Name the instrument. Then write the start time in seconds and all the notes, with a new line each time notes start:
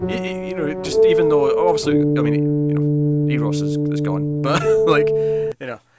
tuba
0.00 F#3
0.91 A3
1.83 D3
4.62 A3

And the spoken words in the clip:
You, you know, just even though obviously, I mean, you know, Eros is is gone, but like, you know,